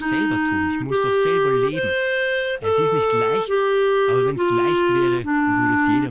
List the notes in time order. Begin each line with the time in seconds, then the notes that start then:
0.00 D#4
0.89 G4
1.72 C5
2.62 A4
3.47 G4
4.35 F4
5.22 D4